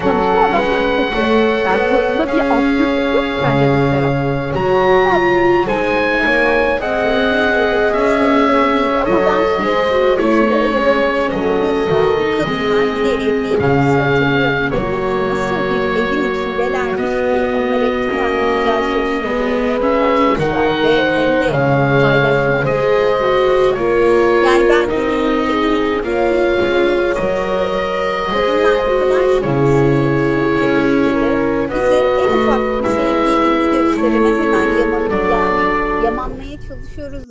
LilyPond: <<
  \new Staff \with { instrumentName = "oboe" } { \time 4/4 \tempo 4 = 53 fis''2 f''2 | ais''4 gis''4 fis''4 e''4 | dis''4 cis''4 dis''2 | f''4 cis''2 dis''4~ |
dis''4. e''8 fis''4 f''4 | dis''4 cis''4 dis''4 f''4 | dis''2 cis''2 | dis''4 e''4 cis''4 d''4 | }
  \new Staff \with { instrumentName = "horn" } { \time 4/4 a'8 b'8 cis''2.~ | cis''4 c''8 cis''8 dis''4. cis''8~ | cis''8 c''8 cis''4 a'4 gis'4~ | gis'4 fis'2.~ |
fis'4 b'4 ais'8 c''8 cis''4 | c''4 ais'4. gis'8 cis''4~ | cis''4 c''4 gis'4. ais'8 | b'2 a'2 | }
  \new Staff \with { instrumentName = "viola" } { \time 4/4 cis'4 a'4 gis'2 | fis'8 f'8 dis'4 gis'2 | a'8 gis'16 fis'16 e'16 dis'16 cis'4 fis'16 dis'16 c'4 | cis'4 ais2 b4 |
cis'4 b8 cis'8 dis'4 gis4 | gis'8 fis'8 f'4 dis'4 f'4 | ais'4 gis'8 fis'8 e'2 | fis'4 e'2 d'4 | }
  \new Staff \with { instrumentName = "double bass" } { \time 4/4 fis8 gis8 a8 b8 cis'4 cis4 | fis4 gis8 ais8 c'4 cis'4 | fis8 gis8 a8 gis8 fis8 dis8 gis4 | cis4 fis2 b4 |
ais4 gis4 dis4 cis4 | gis4 ais4 c'4 ais8 gis8 | fis4 gis4 cis4 cis'4 | b8 a8 gis4 a8 gis8 fis4 | }
>>